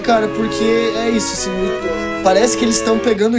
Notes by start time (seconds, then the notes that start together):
0.00 C#3 E4 G#4 C#5
0.90 C#4
1.14 A#4
1.34 B3 F#4 B4 D#5
1.61 A3
1.79 G#3 E4 E5
2.25 A3 A4 C#5
2.51 G#3
2.71 A3
2.92 A#3 G4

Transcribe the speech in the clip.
cara, porque é isso, assim, parece que eles estão pegando